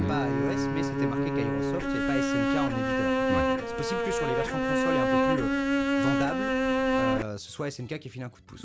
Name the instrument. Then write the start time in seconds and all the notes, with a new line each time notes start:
cello
0.00 C#3
1.81 C#4
2.71 C4
3.59 A#3
4.49 C4
5.38 C#4
6.28 C4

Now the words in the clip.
Mhm. pas iOS, mais c'était marqué Kairosoft et pas SNK en éditeur. Ouais. Euh, C'est possible que sur les versions console et un peu plus vendables, euh, ce soit SNK qui filé un coup de pouce.